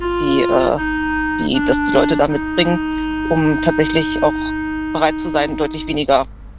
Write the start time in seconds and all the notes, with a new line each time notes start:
0.00 F4
0.75 D#4
1.50 D4
2.26 D#4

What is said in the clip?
die äh, die, dass die Leute da mitbringen, um tatsächlich auch bereit zu sein, deutlich weniger